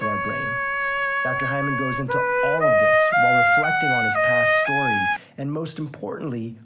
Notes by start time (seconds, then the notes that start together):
0.00 C#5
2.08 B4
2.60 D#5
3.11 F5
3.63 F#5
4.14 D#5
4.65 G#5